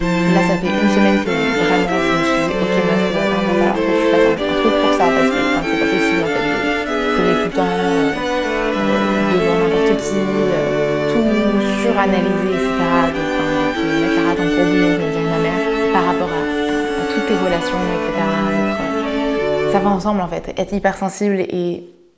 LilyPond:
<<
  \new Staff \with { instrumentName = "violin" } { \time 4/4 \tempo 4 = 96 a''4 g''4 f''4 e''4 | d''2 c''4 d''4 | e''8 f''8 g''4 f''4 e''4 | fis''2 e''4. d''8~ |
d''1 | e''4 g''2 fis''4 | e''2 fis''2~ | fis''4 e''4. d''4. | }
  \new Staff \with { instrumentName = "violin" } { \time 4/4 c''4 b'4 a'4 g'8 c''8~ | c''4 b'4 a'4 g'4~ | g'4 a'2 gis'4 | a'4 b'2 a'4 |
fis'2 g'2~ | g'2 a'2~ | a'1 | b'2 a'2 | }
  \new Staff \with { instrumentName = "viola" } { \time 4/4 e'4 d'4 c'8 d'8 e'4 | a'4 g'8 f'8 e'4 d'4 | c'8 d'8 e'4 d'4 b4 | cis'4 d'2 cis'4 |
a2 b2 | c'4 d'4 e'4 d'4 | cis'2 d'2~ | d'2 cis'4 fis'4 | }
  \new Staff \with { instrumentName = "cello" } { \time 4/4 f4 g4 a8 b8 c'4 | fis4 g4 a4 b4 | c'4 cis'4 d'2 | cis'4 b8 a8 g4 a4 |
d2 g2 | c'4 b4 cis'4 d'4 | a2 d'4 cis'4 | b8 a8 g4 a4 d4 | }
>>